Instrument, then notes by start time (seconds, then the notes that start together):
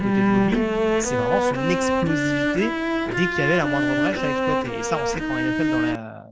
cello
0.00 G3
0.54 A3
1.04 B3
1.54 C4
2.06 D4
2.58 E4
3.12 F4
3.62 D4
4.15 C4
4.66 A#3
5.18 D#4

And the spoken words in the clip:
côté de mobile, c'est vraiment son explosivité dès qu'il y avait la moindre brèche à exploiter. Et ça, on sait qu'en NFL, dans la,